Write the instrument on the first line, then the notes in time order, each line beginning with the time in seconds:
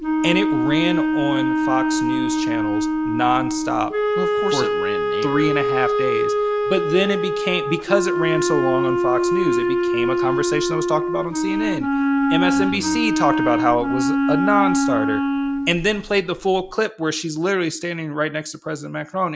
clarinet
0.00 D#4
3.89 G#4
7.87 F4
11.29 D#4
11.79 C#4
12.79 D#4
13.77 C#4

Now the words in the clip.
and it ran on Fox News channels nonstop well, of course it ran name. three and a half days. But then it became because it ran so long on Fox News, it became a conversation that was talked about on CNN. MSNBC mm-hmm. talked about how it was a non-starter, and then played the full clip where she's literally standing right next to President Macron,